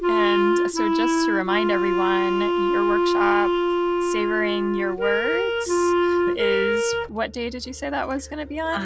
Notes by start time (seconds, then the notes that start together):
0.00 F4
0.73 E4
1.44 F4
4.98 A#4
5.66 F4
6.36 A#4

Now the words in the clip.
And so just to remind everyone, your workshop Savoring Your Words is what day did you say that was going to be on?